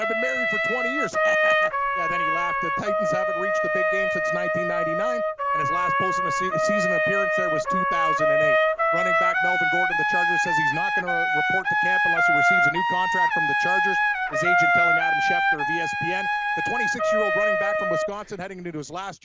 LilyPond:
\new Staff \with { instrumentName = "trumpet" } { \time 4/4 \tempo 4 = 106 e''2 dis''4 cis''4~ | cis''4 dis''2.~ | dis''4. cis''2 dis''8~ | dis''4. cis''4 dis''4 e''8~ |
e''8 fis''4 gis''4 a''8 gis''8 fis''8~ | fis''8 gis''4 f''4 ais''4 gis''8~ | gis''4 fis''16 dis''16 f''4 g''4 gis''8~ | gis''2 dis''2 | }